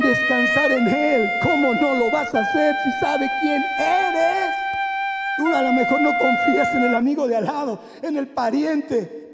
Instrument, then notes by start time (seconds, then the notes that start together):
trumpet
0.00 D#5
0.75 F5
2.33 G5
5.44 F5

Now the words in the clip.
descansar en Él. ¿Cómo no lo vas a hacer si sabe quién eres? Tú a lo mejor no confías en el amigo de al lado, en el pariente,